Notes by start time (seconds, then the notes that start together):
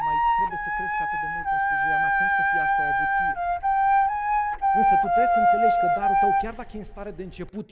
0.00 A#5
0.49 G#5
1.44 G5
3.35 F5
3.62 G5
4.07 G#5
4.60 G5
5.04 F5
6.00 G5